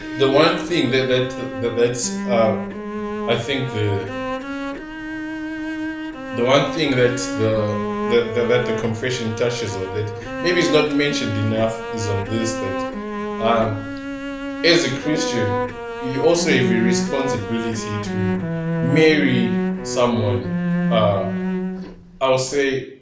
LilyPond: \new Staff \with { instrumentName = "cello" } { \time 4/4 \tempo 4 = 88 dis'4 c'2 g4 | gis4 ais4 c'8 cis'8 dis'4~ | dis'4 c'4 cis'4 gis4 | a4 ais2 c'4 |
cis'4 ais4 c'4 gis4 | cis'2 b4 ais4 | fis4 b8 ais8 gis8 fis8 e4 | fis4 b,4 f4 fis4 | }